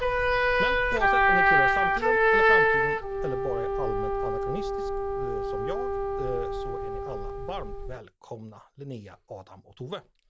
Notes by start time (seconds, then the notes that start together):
0.00 B4
1.00 G4
2.01 A4
3.01 G4